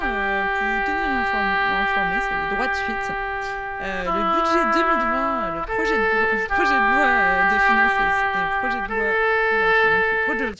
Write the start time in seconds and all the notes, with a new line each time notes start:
0.00 G4
4.04 E4
5.68 A4
6.49 G4
8.89 A4